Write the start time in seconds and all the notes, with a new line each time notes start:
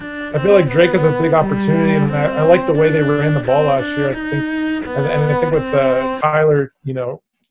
0.00 D4
0.36 C4
0.67 B3
1.39 G3
2.08 C4
2.75 D4
3.46 C4
3.77 D4
4.13 D#4
4.85 B3
5.53 C4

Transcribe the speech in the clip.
I feel like Drake has a big opportunity, and I, I like the way they ran the ball last year. I think, and, and I think with uh, Kyler, you know,